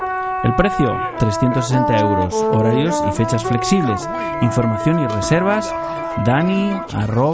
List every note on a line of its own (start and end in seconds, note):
0.00 1.12 F#4
1.12 1.70 E4
1.72 2.29 D4
2.29 2.86 A3
2.86 3.15 D4
3.15 3.43 E4
3.43 4.01 F#4
4.01 6.89 E4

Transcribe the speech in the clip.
El precio, 360 euros. Horarios y fechas flexibles. Información y reservas, dani